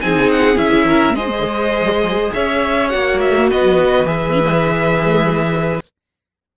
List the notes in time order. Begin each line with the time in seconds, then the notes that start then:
0.00 C4 D#4 G#4 G#5
0.30 F#5
0.55 C#4 E4 E5
0.86 A#4
1.13 G#3 G#4 C5 D#5
2.33 C#4 C#5 E5
2.89 A#3 F#4 F#5
3.20 E5
3.49 B3 B4 D#5
4.04 E3 G#4 E5